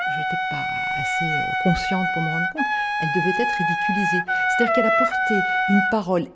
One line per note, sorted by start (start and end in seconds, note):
0.00 2.54 F#5
2.56 4.25 G#5
4.26 4.67 F#5
4.67 5.09 E5
5.10 5.95 F#5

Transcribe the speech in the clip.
je n'étais pas assez euh, consciente pour me rendre compte, elle devait être ridiculisée. C'est-à-dire qu'elle a porté une parole